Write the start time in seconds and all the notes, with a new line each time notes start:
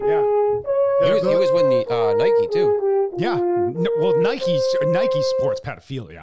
0.00 G#4
0.64 C#5
1.23 C5
1.87 A#4
2.48 G#4
2.79 G4
3.11 F4
3.74 A#4
4.38 C5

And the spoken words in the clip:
Yeah. He was, the- he was with the, uh, Nike too. yeah. N- well, Nike Nike supports pedophilia.